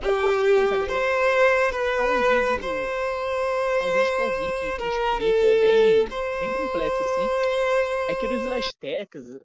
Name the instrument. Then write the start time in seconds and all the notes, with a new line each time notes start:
violin
0.03 G4
0.88 C5
1.72 B4
2.61 C5
4.78 A#4
5.20 A4
6.10 C5